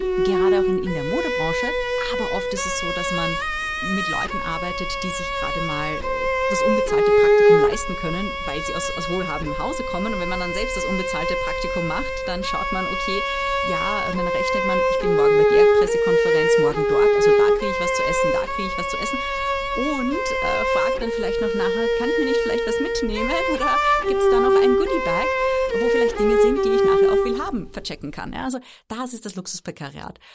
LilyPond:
\new Staff \with { instrumentName = "viola" } { \time 4/4 \tempo 4 = 70 fis'4 b'2 cis''4 | dis''4 cis''2 c''4 | gis'4 cis''2 c''4~ | c''2~ c''8 cis''4.~ |
cis''8 c''4 gis'4 ais'4 gis'8~ | gis'8 c''4 cis''2 c''8~ | c''8 ais'2~ ais'8 c''8 d''8 | g'4 c''4 ais'8 gis'8 g'4 | }